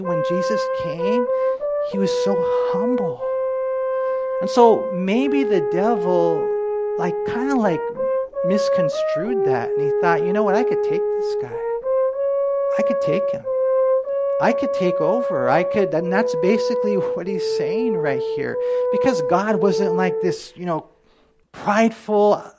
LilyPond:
\new Staff \with { instrumentName = "horn" } { \time 4/4 \tempo 4 = 94 c''4. b'8 c''8 d''8 b'4~ | b'4 c''2. | gis'1 | ais'8 c''8 cis''4 dis''8 g'8 gis'4~ |
gis'2 ais'8 c''8 cis''4~ | cis''4 c''4 cis''2~ | cis''4 b'2 a'4~ | a'4 b'4. a'4. | }